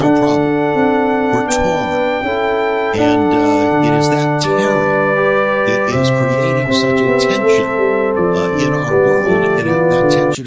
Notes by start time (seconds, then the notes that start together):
0.00 D4 A4 F#5
0.74 C4
1.46 B3 B4 G5
2.21 C#4 E4 A4
2.96 D4 F#5
3.70 D3
4.43 G3 B4 D5
5.15 G4
5.91 C3 C5 E5
6.66 C4 G4
7.06 B3
7.38 A3 A4
7.77 G3
8.15 F3 D5
8.52 D3
8.87 G3 B3 G4
9.24 F3 A3
9.61 E3 B3 F4
10.00 D3